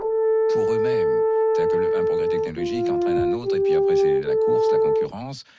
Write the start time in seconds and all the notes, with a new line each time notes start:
0.00 A4
2.55 F4
3.43 G4
4.23 A4